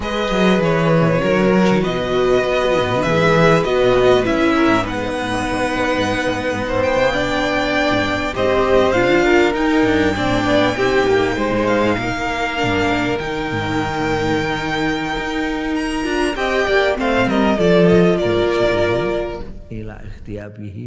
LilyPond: <<
  \new Staff \with { instrumentName = "violin" } { \time 4/4 \tempo 4 = 99 dis''4 cis''2 dis''4~ | dis''4 e''4 dis''4 e''4 | fis''2.~ fis''16 g''8.~ | g''4.~ g''16 dis''4 f''4 g''16~ |
g''2.~ g''16 f''8.~ | f''4.~ f''16 g''2~ g''16~ | g''2 ais''4 g''4 | f''8 dis''8 d''8 dis''8 d''2 | }
  \new Staff \with { instrumentName = "violin" } { \time 4/4 b'2 ais'4 b'4~ | b'2.~ b'8 ais'8 | b'2. c''8. d''16~ | d''4.~ d''16 c''4. ais'8.~ |
ais'8. d''4 g'4 c''4 ais'16~ | ais'1~ | ais'2. dis''8 d''8 | c''8 ais'8 a'4 ais'2 | }
  \new Staff \with { instrumentName = "viola" } { \time 4/4 gis'2 fis'2~ | fis'4 gis'4 fis'4 e'4 | dis'2.~ dis'8. d'16~ | d'4.~ d'16 g'4 f'4 dis'16~ |
dis'8. d'4 dis'2~ dis'16~ | dis'8. d'4 dis'2~ dis'16~ | dis'2~ dis'8 f'8 g'4 | c'4 f'2. | }
  \new Staff \with { instrumentName = "cello" } { \time 4/4 gis8 fis8 e4 fis4 b,4 | b4 e4 b4 cis'4 | b1~ | b4.~ b16 c'4 d'4 dis'16~ |
dis'16 d'8 c'8 b8 c'8 ais8 gis4 ais16~ | ais4.~ ais16 dis2~ dis16~ | dis4 dis'4. d'8 c'8 ais8 | a8 g8 f4 ais2 | }
>>